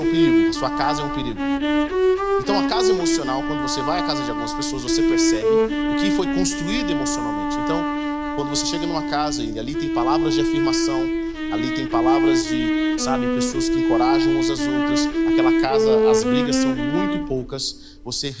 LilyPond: \new Staff \with { instrumentName = "viola" } { \time 4/4 \tempo 4 = 111 e'4 d'4. cis'8 d'8 fis'8 | g'8 cis'8 fis'8 e'8 d'2~ | d'4 e'4 a8 d'4 cis'8 | d'1~ |
d'2 e'2~ | e'4 dis'4 e'4 dis'4 | b4 e'2 d'4 | e'4 a4 b8 c'8 d'4 | }